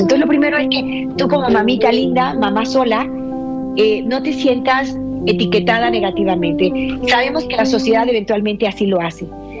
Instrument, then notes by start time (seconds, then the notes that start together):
tuba
0.00 E4
0.56 C4
1.14 F3
1.46 G3
1.77 A3
2.00 F3
2.34 C4
5.20 F3
5.83 F4
6.12 E4
6.40 D4
6.69 C4
7.00 B3
7.58 C4